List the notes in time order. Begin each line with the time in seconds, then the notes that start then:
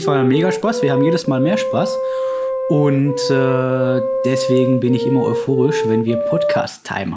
0.00 G4
0.31 A4
0.62 B4
1.23 C5
3.04 B4
3.66 C5
4.85 A#4
5.45 A4
6.07 D5